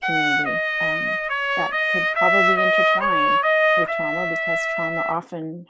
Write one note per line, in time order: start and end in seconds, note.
0.02 0.45 F#5
0.45 1.29 D#5
1.29 1.72 C#5
1.72 2.14 D#5
2.15 2.56 E5
2.56 2.99 D#5
3.00 3.42 C#5
3.42 3.85 D#5
3.87 5.15 E5